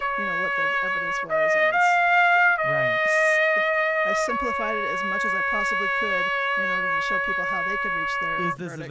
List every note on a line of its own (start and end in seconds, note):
0.00 1.28 C#5
1.29 1.71 D#5
1.72 2.57 F5
2.57 4.28 D#5
4.28 8.56 C#5